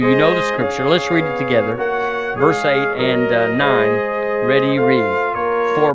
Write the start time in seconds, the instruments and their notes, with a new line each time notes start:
0.00 tuba G#3, trombone G#4, horn C5, trumpet D#5
0.58 tuba C#4, horn C#5, trumpet F5
1.17 tuba B3
1.76 tuba A#3, trombone F#4, trumpet F#5
2.36 tuba G#3, trombone G#4, trumpet F5
2.97 tuba F#3, trombone A#4, trumpet D#5
3.57 tuba G#3, trombone G#4, horn C5
4.75 tuba A3, trombone F4, trumpet F5
5.34 tuba A#3, horn A#4, trumpet C#5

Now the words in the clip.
you know the scripture. Let's read it together verse 8 and uh, 9. Ready, read. For